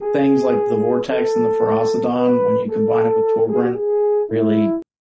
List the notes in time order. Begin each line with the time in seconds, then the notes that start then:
0.00 G#4
1.09 A4
2.12 B4
2.68 A4
3.48 G#4
3.61 F#4
3.74 G#4
4.29 E4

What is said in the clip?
things like the Vortex and the Ferocidon, when you combine it with Torbran, really